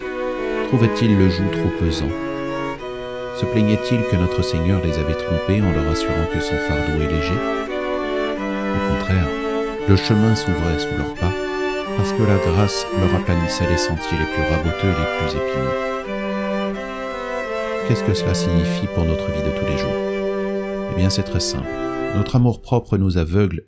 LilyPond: <<
  \new Staff \with { instrumentName = "violin" } { \time 4/4 \tempo 4 = 86 b'2. cis''4 | dis''2. d''4 | e''4 fis''4 e''4 d''4 | e''2 fis''2 |
a''4 ais''2 a''4 | g''4 f''4 e''4 d''4 | e''2 d''2~ | d''2. e''4 | }
  \new Staff \with { instrumentName = "violin" } { \time 4/4 fis'4 gis'2~ gis'8 ais'8 | b'1 | a'2~ a'8 g'8 fis'4 | b'4 a'2. |
d''4. c''8 d''4 c''4 | ais'8 c''8 d''4 c''4 b'4 | c''2. b'4~ | b'2. g'4 | }
  \new Staff \with { instrumentName = "viola" } { \time 4/4 dis'2 e'2 | fis'1 | e'4 d'4 cis'4 d'4~ | d'4 cis'4 d'2 |
fis'4 g'4. f'8 dis'8 f'8 | g'1~ | g'4 a'2 g'4~ | g'2~ g'8 f'8 e'4 | }
  \new Staff \with { instrumentName = "cello" } { \time 4/4 b8 a8 gis8 fis8 e8 dis8 cis4 | b,2. b4 | cis'4 d'4 a4 b8 a8 | g4 a4 d2 |
d'4 g8 a8 ais8 g8 c'8 d'8 | dis'4 b4 c'4 g4 | c'8 b8 a8 g8 f4 g4~ | g2. c4 | }
>>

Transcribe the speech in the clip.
Trouvaient-ils le joug trop pesant? Se plaignaient-ils que notre Seigneur les avait trompés en leur assurant que son fardeau est léger? Au contraire, le chemin s'ouvrait sous leurs pas, parce que la grâce leur aplanissait les sentiers les plus raboteux et les plus épineux. Qu'est-ce que cela signifie pour notre vie de tous les jours? Eh bien c'est très simple. Notre amour-propre nous aveugle